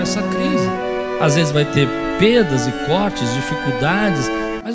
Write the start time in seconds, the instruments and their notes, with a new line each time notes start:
0.00 cello F#3, viola F#4, violin C#5
0.75 cello B3, violin B4 D5
1.53 cello C#4, viola E4, violin A4 E5
2.31 cello D4, viola D4, violin F#5
2.68 cello C#4
3.08 cello B3, violin B4 G5
3.84 cello A3, viola E4, violin C#5